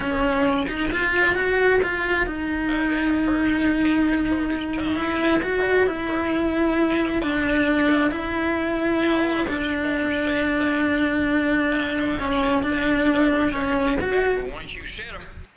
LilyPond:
\new Staff \with { instrumentName = "cello" } { \time 4/4 \tempo 4 = 133 cis'4. dis'8 f'4 fis'4 | f'4 dis'2.~ | dis'2. e'4 | fis'4 e'2. |
d'2 e'2~ | e'4 d'2.~ | d'2. cis'4 | d'2 cis'4 fis'4 | }